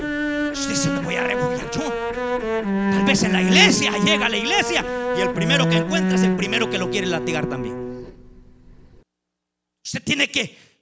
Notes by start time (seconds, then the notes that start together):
0.00 D4
0.53 C#4
1.03 B3
1.62 A#3
2.14 B3
2.41 A3
2.63 G3
3.21 F#3
3.73 G#3
4.25 A#3
4.81 B3
5.34 E3
5.86 F#3
6.41 B2